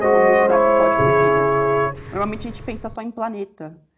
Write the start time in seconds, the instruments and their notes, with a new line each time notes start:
0.00 tuba G#3, trombone F#4, horn C5, trumpet D#5
0.49 trombone E4, trumpet C#5
0.96 tuba C#3, horn G#4